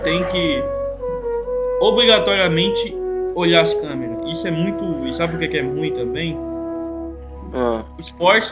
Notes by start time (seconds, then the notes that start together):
0.00 C#5
0.99 B4
1.21 A#4
1.44 B4
2.41 A#4
2.89 F#4
3.38 G#4
3.84 E4
5.30 F#4
6.21 E4